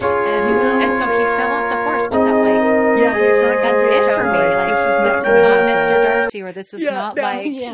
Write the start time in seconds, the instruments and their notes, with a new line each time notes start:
0.00 tuba C#4, trombone F4, horn G#4, trumpet C#5
0.56 tuba C4
1.05 tuba A#3, horn A#4
2.11 tuba C4, trombone D#4, horn G#4, trumpet D#5
2.61 horn A#4
3.12 tuba G#3, trombone G#4, horn C5
4.21 tuba C#4, horn C#5, trumpet F5
5.23 tuba A#3, trombone A#4, trumpet G5